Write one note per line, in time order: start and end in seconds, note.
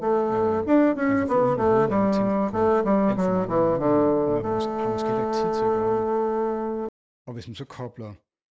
0.00 0.62 A3
0.66 0.95 D4
0.95 1.26 C#4
1.28 1.57 B3
1.57 1.88 A3
1.89 2.51 G3
2.52 2.83 A3
2.84 3.15 G3
3.16 3.47 F#3
3.47 3.78 E3
3.78 4.41 D3
4.42 6.89 A3